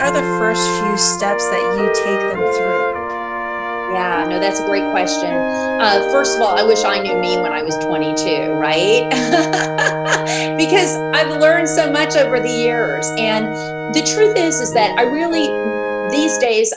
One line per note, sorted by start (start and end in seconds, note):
0.00 1.19 F3
0.00 1.75 F4
0.00 1.19 A4
0.00 1.18 C5
1.19 1.78 A#3
1.19 2.37 A#4
1.19 1.76 D5
1.76 2.04 A3
1.76 2.34 G4
1.76 2.34 D#5
2.04 2.33 G3
2.34 2.94 A3
2.34 4.10 F4
2.34 2.94 C5
2.34 2.93 F5
2.94 4.12 A#3
2.94 5.29 A#4
2.94 4.10 D5
4.10 7.04 D#4
4.10 4.69 D#4
4.10 5.28 G5
4.69 5.28 D4
5.28 5.87 C4
5.28 5.90 C5
5.28 5.87 G#5
5.87 6.48 A#3
5.87 6.46 G4
5.87 6.46 G5
6.46 7.06 G#3
6.46 7.05 C5
6.46 7.65 F5
7.04 7.64 A#3
7.04 7.63 D4
7.04 15.30 A#4
7.65 14.71 D#3
7.65 16.47 D#4
7.65 11.31 G5
11.31 14.70 F#5
14.70 15.29 F#3
14.70 15.29 A#5
15.29 16.47 G#3
15.29 16.47 C5
15.29 16.47 G#5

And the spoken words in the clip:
are the first few steps that you take them through? Yeah, no, that's a great question. Uh, first of all, I wish I knew me when I was 22, right? because I've learned so much over the years. And the truth is, is that I really, these days,